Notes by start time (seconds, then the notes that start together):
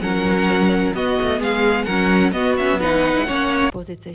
0.00 F#3 C#4 A#4 F#5
0.94 B3 F#4 D#5
1.22 A3
1.39 G#3 G#4 F5
1.84 F#3 C#4 A#4 F#5
2.31 B3 F#4 D#5
2.56 C#4 E5
2.79 D#4 B4 F#5
3.14 E4
3.26 A#3 C#4 C#5